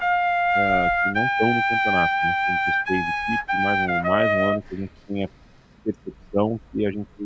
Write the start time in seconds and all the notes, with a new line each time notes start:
0.00 F5
1.14 G5
2.85 G#5
3.47 G5
3.88 F5
4.03 D#5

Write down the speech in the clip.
uh, que não estão no campeonato, né? São três equipes, mais um, mais um ano que a gente tem a percepção que a gente